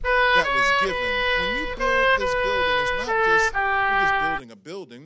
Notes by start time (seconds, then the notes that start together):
0.03 B4
0.43 C#5
0.87 B4
1.79 C5
2.19 B4
3.06 A4
3.53 G4